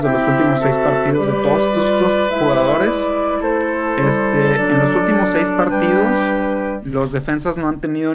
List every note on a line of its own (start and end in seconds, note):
0.00 1.16 C4
0.00 0.60 E4
0.00 0.59 G4
0.00 1.13 E5
0.59 1.16 F#4
0.59 1.13 A4
1.13 2.29 G3
1.13 1.71 G4
1.13 3.39 B4
1.13 2.29 D5
1.71 2.28 F4
2.29 3.41 G#3
2.29 4.55 E4
2.29 2.85 E5
2.85 3.42 D5
3.40 3.97 A3
3.40 5.66 A4
3.40 4.55 C5
4.01 4.57 G3
4.55 5.70 F#3
4.55 6.81 D4
4.55 5.68 D5
5.68 6.83 G3
5.68 6.83 G4
5.68 6.81 B4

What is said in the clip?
de los últimos seis partidos de todos estos jugadores. Este, en los últimos seis partidos, los defensas no han tenido